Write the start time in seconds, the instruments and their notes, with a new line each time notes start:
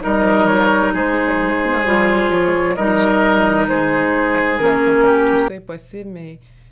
0.00 bassoon G3, clarinet D#4, oboe A#4, flute D#5
0.46 flute C#5
0.93 bassoon G#3, oboe G#4, flute C5
1.85 bassoon G3, clarinet F4
2.30 bassoon F3, flute C#5
2.75 bassoon G3, clarinet D#4, oboe A#4, flute D#5
3.68 bassoon G#3, oboe G#4, flute C5
4.57 bassoon A#3, clarinet C#4, flute A#4
5.05 oboe G4